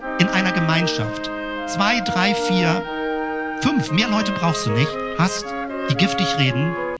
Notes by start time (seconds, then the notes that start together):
0.00 C4 D#4 G4 D#5
0.78 A#3
1.02 G#3 C5
1.55 F5
2.05 A#3 A#4
2.34 D4
2.83 D#3 D#4 G5
3.86 G#3 C5 D#5
4.15 G3
4.39 G#3 G#4
4.65 A#3 C#5
4.90 C4 D#5
5.19 G#3 C5
5.40 C#4 C#5 F5
5.68 F#4 C5 D#5
5.91 G#4 C#5 F5
6.44 F4 G#4 C#5
6.74 B3